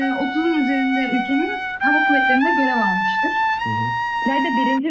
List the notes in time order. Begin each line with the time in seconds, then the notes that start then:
0.00 F#5
1.79 G5
2.39 A5
3.58 A#5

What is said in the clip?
30'un üzerinde ülkenin hava kuvvetlerinde görev almıştır. Hı hı. İlayda birinci